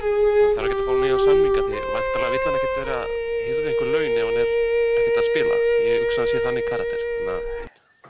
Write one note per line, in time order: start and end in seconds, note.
0.00 0.57 G#4
0.60 1.72 G4
1.72 2.84 C5
2.84 7.65 A#4